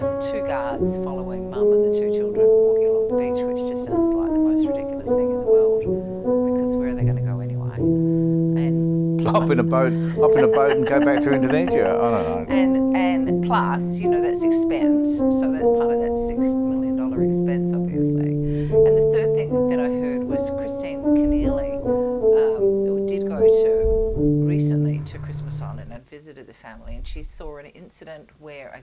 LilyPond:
\new Staff \with { instrumentName = "tuba" } { \time 4/4 \tempo 4 = 77 cis'4 fis4 gis4 a4 | b4 e'8 dis'8 cis'8 b8 a8 fis8 | b4 b,4 e2~ | e4 a4 d'8 c'8 ais4 |
c'4 f4 f'8 e'8 d'8 c'8 | ais4 c'4 f4 d4 | a4 b4 cis'4 d'8 cis'8 | b8 a8 g4 a4 d4 | }